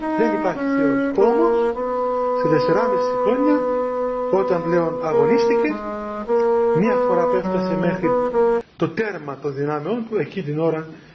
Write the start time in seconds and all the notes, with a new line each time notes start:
0.00 D#4
0.55 C#4
1.18 A#3
1.74 B3
5.10 A#3
5.67 G#3
6.26 A#3
6.82 B3
7.42 F#3
8.01 B3
8.31 A#3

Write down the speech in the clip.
Δεν υπάρχει Θεός. Όμως σε 4,5 χρόνια όταν πλέον αγωνίστηκε μία φορά που έφτασε μέχρι το τέρμα των δυνάμεών του εκεί την ώρα